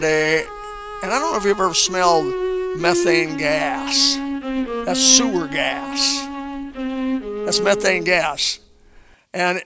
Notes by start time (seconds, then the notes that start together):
0.00 A#4
0.45 G#4
1.86 F#4
2.79 F4
3.26 C#4
4.41 C4
4.65 A#3
4.87 C4
5.32 C#4
6.74 C4
7.21 G#3